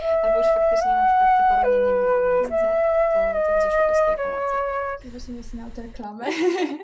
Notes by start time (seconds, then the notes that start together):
0.00 E5
0.80 F#5
1.63 B4
2.49 E5
3.33 D#5
4.16 C#5